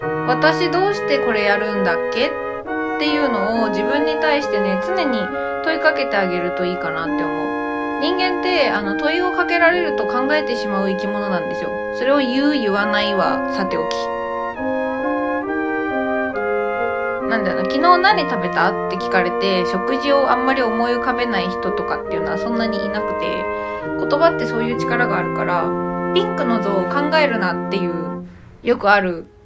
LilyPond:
<<
  \new Staff \with { instrumentName = "trumpet" } { \time 4/4 \tempo 4 = 68 dis''2. fis''4 | gis''4. fis''8 f''2 | gis''2 g''4 gis''4~ | gis''2.~ gis''8 ais''8~ |
ais''8 gis''4 g''4 f''4 dis''8~ | dis''4. d''2~ d''8~ | d''4 dis''8 d''8 c''4 ais'4 | c''4 a'2. | }
  \new Staff \with { instrumentName = "horn" } { \time 4/4 ais'4 b'2 ais'4 | gis'8 ais'8 c''4 cis''2 | ais'2. c''4~ | c''2~ c''8 cis''4.~ |
cis''8 c''4 ais'8 dis''8 c''4.~ | c''8 ais'8 a'8 ais'2~ ais'8~ | ais'2~ ais'8 gis'8 g'4~ | g'4 f'2. | }
  \new Staff \with { instrumentName = "trombone" } { \time 4/4 fis'4 gis'2 fis'8 f'8 | dis'4 gis'2. | f'2 dis'2~ | dis'2~ dis'8 f'4.~ |
f'8 dis'8 f'8 g'4 gis'4 g'8~ | g'8 f'2.~ f'8~ | f'4 dis'2. | c'1 | }
  \new Staff \with { instrumentName = "tuba" } { \time 4/4 dis4 gis8 ais8 b8 cis'8 dis'8 cis'8 | c'8 ais8 gis4 cis'2 | d'2 dis'4 gis4~ | gis2~ gis8 cis'8 c'8 ais8~ |
ais8 c'8 d'8 dis'8 c'8 gis8 ais8 c'8~ | c'8 f4 ais2~ ais8~ | ais8 gis8 g4 gis4 dis4 | e4 f2. | }
>>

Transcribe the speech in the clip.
私どうしてこれやるんだっけ？っていうのを自分に対してね、常に問いかけてあげるといいかなって思う。人間って、あの、問いをかけられると考えてしまう生き物なんですよ。それを言う、言わないは、さておき。なんだろう昨日何食べた？って聞かれて、食事をあんまり思い浮かべない人とかっていうのはそんなにいなくて、言葉ってそういう力があるから、ピンクの像を考えるなっていう、よくある